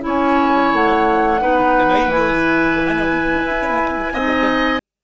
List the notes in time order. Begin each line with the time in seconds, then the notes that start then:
0.00 C#4 E4 C#5
0.07 G#5
0.73 A3 F#5
1.40 B3 D#4 B4
2.06 E3 E4 G#5
3.45 E4
4.13 C4 D#4 D#5